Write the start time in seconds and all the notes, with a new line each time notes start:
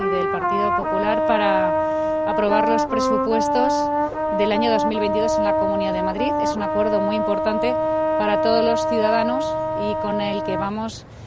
0.00 G4
0.40 F4
0.83 D#4
2.48 D4
2.88 C4
3.29 D4
4.12 D#4
4.52 D4
4.93 D#4
6.15 D4
6.58 D#4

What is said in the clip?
y del Partido Popular para aprobar los presupuestos del año 2022 en la Comunidad de Madrid. Es un acuerdo muy importante para todos los ciudadanos y con el que vamos